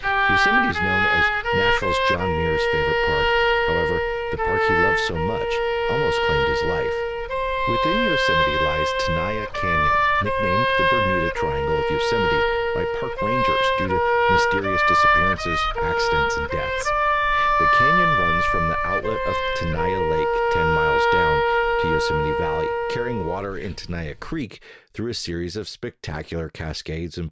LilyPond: \new Staff \with { instrumentName = "oboe" } { \time 4/4 \tempo 4 = 82 g'4 gis'4 ais'8 c''8 ais'4~ | ais'2 a'4 ais'4~ | ais'2 c''2~ | c''4 d''4 c''4. ais'8~ |
ais'2 c''4 ais'4 | d''4 dis''8 ais'4 c''8 d''4~ | d''2 c''4 ais'4~ | ais'1 | }